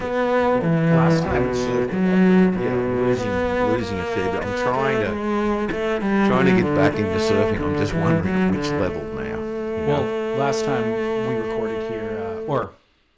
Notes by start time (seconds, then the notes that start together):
0.00 B3
0.61 E3
1.24 B2
1.91 F#3
2.55 B2
3.17 B3
3.79 A#3
4.42 B3
4.74 A3
5.05 G#3
5.71 A3
6.01 G3
6.32 F#3
6.61 D3
6.92 A3
7.57 D3
7.92 E3
8.23 F#3
8.53 D3
8.83 A3